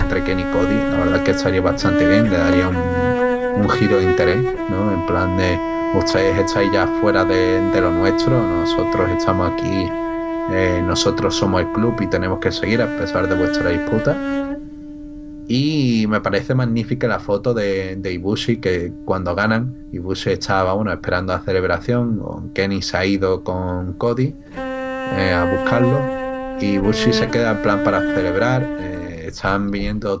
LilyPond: \new Staff \with { instrumentName = "cello" } { \time 4/4 \tempo 4 = 66 cis'2 d'8 cis'8 b4 | fis'4 e'2.~ | e'1~ | e'2 d'4. cis'8 |
d'1~ | d'1~ | d'2. c'4~ | c'4. a8 d'2 | }